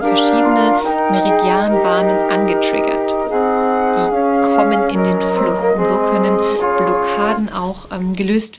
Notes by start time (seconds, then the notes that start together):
0.00 D4 G4 A#4 F5
0.43 F4
0.82 D#4 G5
1.24 G#4
1.68 G4 A#4
3.27 C4 G#4 F#5
4.10 C#4 F5
4.93 F#3 A#4 D#5
5.34 C4
5.58 A#3
5.74 G#3 C4 G#4
6.59 C#3 F4 C#5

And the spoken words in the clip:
verschiedene Meridianbahnen angetriggert. Kommen in den Fluss und so können Blockaden auch ähm, gelöst